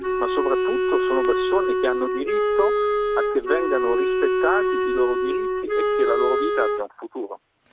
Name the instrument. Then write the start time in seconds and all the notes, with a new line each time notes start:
clarinet
0.00 F#4
2.24 G#4
3.44 F#4
5.66 G#4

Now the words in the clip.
ma soprattutto sono persone che hanno diritto a che vengano rispettati i loro diritti e che la loro vita abbia un futuro.